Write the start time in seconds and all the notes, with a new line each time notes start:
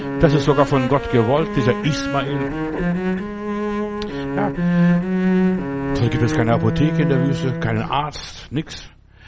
0.00 C#3
0.47 C#4
0.70 C4
0.91 A#3
1.39 G#3
1.86 C#4
2.28 C#3
2.50 D#3
2.79 F3
2.95 F#3
3.19 G#3
4.09 C#3
4.56 F3
5.01 F#3
5.58 C#3
6.02 D#3
6.49 E3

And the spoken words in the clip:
das ist sogar von Gott gewollt, dieser Ismael. Ja, da gibt es keine Apotheke in der Wüste, keinen Arzt, nix.